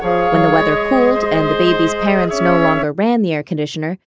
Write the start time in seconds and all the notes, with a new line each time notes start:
0.00 F3 G#4 C#5 F5
0.31 F#3
0.58 G#3 D#5
1.14 C5
2.28 C#4 C#5 E5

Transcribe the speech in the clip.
When the weather cooled and the baby's parents no longer ran the air conditioner,